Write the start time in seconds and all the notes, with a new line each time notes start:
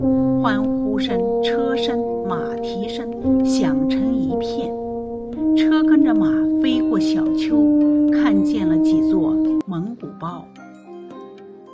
0.00 C4
1.07 A#3
3.23 C4
4.29 A#3
5.36 D#4
7.49 D4
8.56 D#4